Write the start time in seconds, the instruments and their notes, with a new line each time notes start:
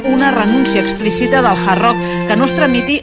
0.00 cello G3, viola D4, violin A#4 G5
0.47 viola E4
0.97 cello F3, viola F4, violin A4 A5
1.48 violin A#4
1.97 violin C5
2.42 violin G5